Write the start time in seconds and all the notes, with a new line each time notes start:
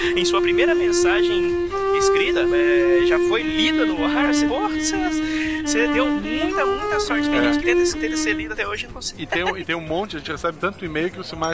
0.00 F4
1.70 G4
2.24 F4
3.38 D#4
3.95 D4
4.53 D#4
5.63 D4
6.24 D#4
6.51 G4
6.78 G#4
7.08 D4
7.63 F4
7.93 D#4